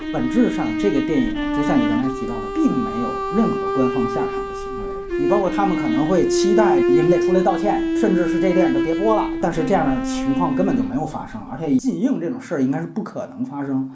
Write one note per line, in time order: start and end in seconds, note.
0.00 1.34 D#4
1.34 2.02 D4
2.03 5.10 G4
5.10 5.44 F4
5.45 6.13 D#4
6.13 7.48 F4
7.48 9.52 E4
9.55 10.92 C4